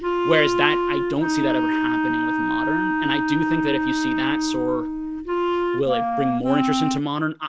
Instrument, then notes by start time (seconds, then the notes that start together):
clarinet
0.00 F4
1.17 D#4
5.25 F4
5.84 A#3
6.41 C4